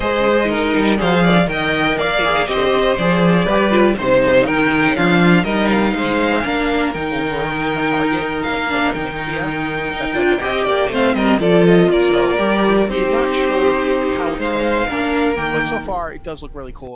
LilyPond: <<
  \new Staff \with { instrumentName = "violin" } { \time 4/4 \tempo 4 = 121 dis''2 f''4 g''4 | f''4 dis''4 d''2 | c''4 g''4 f''4 dis''8 f''8~ | f''2 g''2~ |
g''4 f''4 g''2~ | g''2 f''8 dis''8 d''8 dis''8 | d''2 c''2~ | c''4 f''2 g''4 | }
  \new Staff \with { instrumentName = "violin" } { \time 4/4 c''4 ais'4 c''8 d''8 dis''4 | d''4 c''2 b'4 | c''4 ais'4 f'4 ais'4 | c''4 ais'2.~ |
ais'1~ | ais'4 dis''8 d''8 c''8 ais'8 a'4 | ais'2 g'2~ | g'4 c''4 ais'2 | }
  \new Staff \with { instrumentName = "viola" } { \time 4/4 gis'4 dis'4 gis'4 ais'4~ | ais'8 gis'8 g'4 gis'4 g'8 f'8 | dis'2 d'4 dis'4~ | dis'4 d'4 dis'2~ |
dis'4. d'8 dis'2~ | dis'8 f'8 g'4 c'4 f'4~ | f'4 g'4 dis'2~ | dis'2 d'4 ais4 | }
  \new Staff \with { instrumentName = "cello" } { \time 4/4 gis4. g8 f4 dis4 | ais4 c'4 f4 g4 | c4 dis4 f4 g4 | gis4 ais4 dis2~ |
dis4 ais4 dis2 | dis'8 d'8 c'8 ais8 a8 g8 f4 | ais4 g4 c'2~ | c'8 ais8 gis4 ais4 dis4 | }
>>